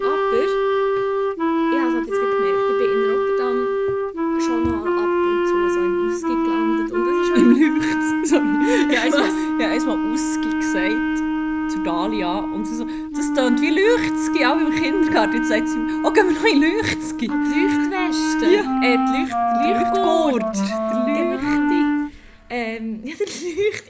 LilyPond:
\new Staff \with { instrumentName = "clarinet" } { \time 4/4 \tempo 4 = 87 g'2 e'4 g'4~ | g'2 e'4 f'4~ | f'4 e'4 f'4 dis'4 | d'4 dis'2.~ |
dis'2. d'4 | dis'1~ | dis'4 d'4 dis'4 c'4 | ais4. a16 g16 a4 d'4 | }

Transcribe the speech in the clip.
Aber ich habe es halt jetzt gemerkt, ich bin in Rotterdam schon noch ab und zu so im Ausgi gelandet. Und es ist schon Im Leucht. Sorry. Ja, einmal, ja, Ausgi gesagt. zur Dalia und sie so, das tönt wie Leuchtski, auch im Kindergarten. Jetzt sagt sie, oh, gehen wir noch in Leuchtski. Ah, die Leuchtweste. Ja. Äh, die Leucht Der Leuchtgurt. Der Genau. Ähm, ja, der Leucht.